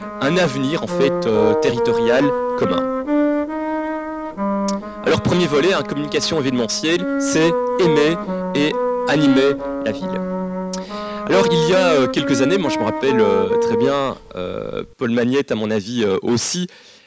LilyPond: \new Staff \with { instrumentName = "bassoon" } { \time 4/4 \tempo 4 = 138 gis2 f4 dis4 | ais4 b4 c'4 d'4 | dis'2 g4 gis4~ | gis1 |
cis'4 b4 ais8 gis8 fis4 | b4 cis'4 cis4 fis4~ | fis4 gis4 ais4 c'4 | cis'4 dis'4 a4 ais4 | }